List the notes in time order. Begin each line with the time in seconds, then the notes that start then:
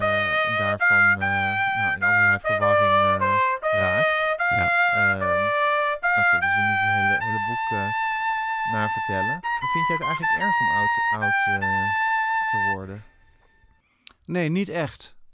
0.00 D#5
0.79 F5
1.20 G5
2.01 F5
2.43 D#5
2.59 D5
3.20 C5
3.62 D#5
4.38 F5
5.20 D5
6.02 F5
6.41 G5
7.20 A5
9.42 A#5
9.61 B5
10.01 C6
10.21 A5
10.40 A#5
11.20 G5
11.61 A5